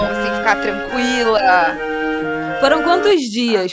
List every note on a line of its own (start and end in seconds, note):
0.00 0.42 G#3
0.00 0.89 G#4
0.00 0.44 C5
0.00 0.88 F5
0.42 0.87 C#4
0.42 1.32 C#5
0.88 1.11 C4
0.88 1.32 A#4
0.88 1.33 G5
1.11 1.33 A#3
1.32 1.56 C4
1.32 2.65 D#4
1.32 1.75 C5
1.32 1.78 G#5
1.58 1.77 D4
1.75 2.21 D#4
1.75 2.42 A#4
1.75 2.23 G5
2.21 2.65 D#3
2.21 3.11 F5
2.47 2.68 C5
2.66 3.11 A#3
2.66 3.10 D4
2.66 2.88 A#4
2.88 3.10 G#4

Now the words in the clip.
tipo assim, ficar tranquila? Foram quantos dias?